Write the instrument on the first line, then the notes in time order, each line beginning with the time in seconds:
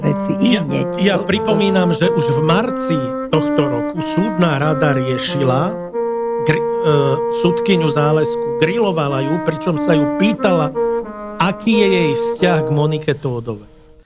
bassoon
0.00 G3
0.66 F3
1.33 A3
2.00 A#3
2.64 C4
3.30 D4
3.94 D#4
4.61 C4
5.26 F3
5.91 A#3
9.08 D#4
9.73 D4
10.37 C4
10.74 A#3
11.02 G#3
11.70 A#3
12.37 D#3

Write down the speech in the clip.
veci. I ja, hneď. Ja to, pripomínam, to... že už v marci tohto roku súdna rada riešila gr, uh, súdkyňu Zálesku, grilovala ju, pričom sa ju pýtala, aký je jej vzťah k Monike Tódovej.